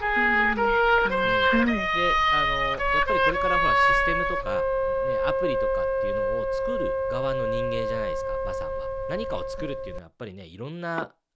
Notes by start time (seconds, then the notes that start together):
0.00 G#4
0.57 A#4
1.10 C5
1.66 D#5
2.78 C#5
3.06 C5
3.32 C#5
4.43 C5